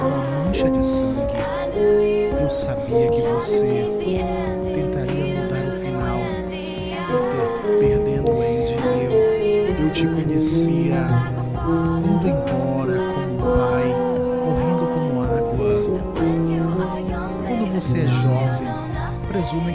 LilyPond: \new Staff \with { instrumentName = "tuba" } { \time 4/4 \tempo 4 = 104 cis'4 c'4 cis'4 gis4 | cis'4 ais4 gis4 fis4~ | fis1~ | fis16 b8 ais8 gis4 ais4 b8 a16~ |
a16 gis8 fis8 e8 dis8 e4 b,8.~ | b,16 e4 cis'4 fis4 b8.~ | b2~ b8 ais8 gis8 fis8 | e4 fis2 b,4 | }